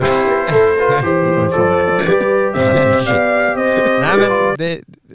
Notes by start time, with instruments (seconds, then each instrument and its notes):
0.00 tuba C4, trombone E4, horn G4, trumpet C5
0.26 tuba B3
0.50 tuba A3, horn A4
0.77 trombone F4, horn B4
1.02 tuba E3, trombone G4, horn C5
1.50 tuba F3, trombone A4, trumpet D5
2.05 tuba G3, trombone G4, horn B4
2.52 tuba C4, horn C5, trumpet E5
3.05 tuba B3, horn D5, trumpet F5
3.55 tuba C4, horn C5, trumpet D#5
4.06 tuba G3, horn B4, trumpet D5
4.28 trombone F4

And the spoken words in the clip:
Kom ifrån mig där. Han har sin shit. Nej men det,